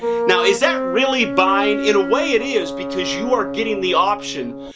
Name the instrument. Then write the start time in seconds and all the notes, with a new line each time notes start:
bassoon
0.00 A#3
0.59 C4
1.19 C#4
2.36 C#3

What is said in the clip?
Now, is that really buying? In a way, it is because you are getting the option.